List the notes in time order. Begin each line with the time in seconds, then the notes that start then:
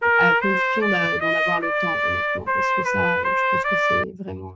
0.01 A#4
0.41 C5
0.81 D5
1.20 D#5
1.61 D5
2.46 C5
2.84 B4
3.24 C5
3.63 D5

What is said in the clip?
à condition d'en avoir le temps, honnêtement, parce que ça, je pense que c'est vraiment